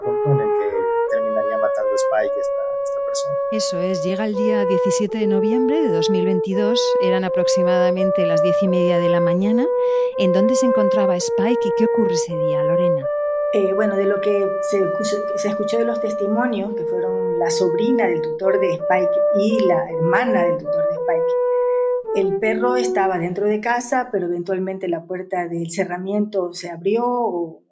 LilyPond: \new Staff \with { instrumentName = "horn" } { \time 4/4 \tempo 4 = 83 gis'4 ais'8 cis''4 c''8 cis''4~ | cis''2 b'4 a'4~ | a'4 b'4 c''4 d''4 | c''4 b'4 c''4. ais'8~ |
ais'4 c''4 d''2~ | d''2. ais'4~ | ais'4. c''8 d''4 c''8 b'8 | c''8 d''8 b'4. a'16 g'16 fis'4 | }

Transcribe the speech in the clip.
punto en el que terminaría matando a Spike esta, esta persona. Eso es, llega el día 17 de noviembre de 2022, eran aproximadamente las diez y media de la mañana, en donde se encontraba Spike y qué ocurre ese día, Lorena? Eh, bueno, de lo que se, se, escuchó de los testimonios, que fueron la sobrina del tutor de Spike y la hermana del tutor de Spike, el perro estaba dentro de casa, pero eventualmente la puerta del cerramiento se abrió o